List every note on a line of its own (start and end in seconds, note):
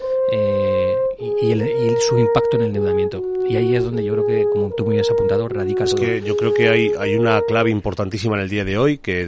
0.00 1.17 C5
1.18 1.57 G#4
1.57 2.72 A#4
2.72 3.11 G#4
3.12 3.90 F#4
3.91 4.69 G#4
4.70 5.48 A#4
5.48 6.21 F#4
6.21 6.99 G#4
6.99 7.77 A#4